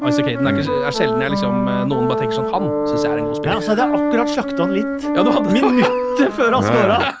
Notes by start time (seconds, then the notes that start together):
0.00 D4
0.32 C#4
0.64 B3
0.93 A3
1.28 G3
1.89 A3
2.54 D3
3.76 D4
4.38 C#4
5.01 D4
5.63 B3
6.27 G#3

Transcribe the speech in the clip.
Isaac Hayden er, ikke, er sjelden jeg liksom, eh, noen bare tenker sånn Han syns jeg er en god spiller. Ja, så hadde det er akkurat slakta han litt. Ja, du hadde Minuttet før han skåra.